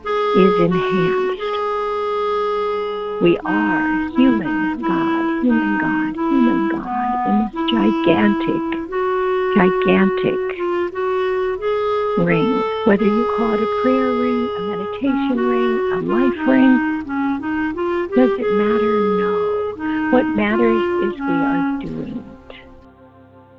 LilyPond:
\new Staff \with { instrumentName = "clarinet" } { \time 4/4 \tempo 4 = 88 gis'4 fis'4 gis'2~ | gis'4 dis'4 e'8 dis'8 e'4 | dis'4 e'4 b4 e'4~ | e'4 fis'2~ fis'8 f'8 |
fis'4 gis'4 a'4 gis'4~ | gis'2 cis'8 fis'4 f'8 | dis'4 cis'8 dis'8 f'8 g'8 gis'4~ | gis'4 dis'4 f'4 cis'4 | }